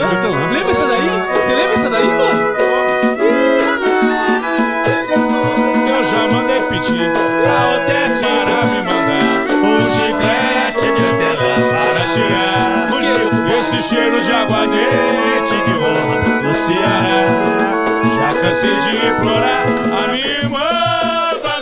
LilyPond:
<<
  \new Staff \with { instrumentName = "trumpet" } { \time 4/4 \tempo 4 = 95 cis''2 dis''4 e''4 | dis''4 e''4 fis''8 a''8 gis''4 | fis''2. gis''4~ | gis''4 fis''4 e''4 fis''4 |
e''2 dis''4 gis''4~ | gis''8 fis''8 gis''2.~ | gis''4 fis''4 gis''2 | fis''8 gis''16 a''16 gis''4 fis''8 e''4. | }
  \new Staff \with { instrumentName = "trumpet" } { \time 4/4 ais'8 b'8 cis''4. b'4.~ | b'4 gis'4 fis'4 b'4~ | b'1~ | b'2 a'8 g'8 fis'4 |
b'4 cis''4 b'2~ | b'2 dis''4 gis'4 | cis''4 b'4. a'8 b'8 gis'8 | cis''4 b'4 a'8 gis'4. | }
  \new Staff \with { instrumentName = "saxophone" } { \time 4/4 fis'2. gis'4 | fis'4 e'4 fis'4 e'4 | dis'2. e'4~ | e'4 d'4 e'4 d'4~ |
d'4 cis'4 fis'4 e'4~ | e'2 dis'4 e'4~ | e'4 dis'4 e'2~ | e'4. cis'8 dis'4 b4 | }
  \new Staff \with { instrumentName = "bassoon" } { \time 4/4 fis8 gis8 ais8 fis8 b4 e4 | b4 cis'4 dis'4 e'4 | b2. e4~ | e4 b4 cis'4 d'4 |
gis4 ais4 b4 e4 | e'4. dis'8 cis'8 c'8 cis'8 b8 | a8 gis8 a4 gis8 fis8 e4 | a4 b4 b,4 e4 | }
>>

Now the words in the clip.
chiclete hortelã. Lembra essa daí? Você lembra essa daí, mano? Ih, olha Eu já mandei pedir a Odete para me mandar O chiclete de hortelã para tirar esse cheiro de aguardente de Roma no Ceará. Já cansei de implorar a minha irmã pra